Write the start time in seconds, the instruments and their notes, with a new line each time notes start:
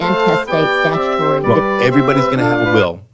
0.00 bassoon A3, horn A4, saxophone C5, oboe F5
0.45 bassoon B3, horn G4, saxophone D5, oboe G5
0.93 bassoon C4, oboe E5
1.18 saxophone C5
1.42 bassoon G3, saxophone B4, oboe D5
1.88 bassoon C4, saxophone C5, oboe E5
2.12 saxophone B4
2.34 bassoon D4, horn F4, saxophone A4, oboe F5
2.63 saxophone B4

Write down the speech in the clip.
intestate statutory. Well, the- everybody's going to have a will.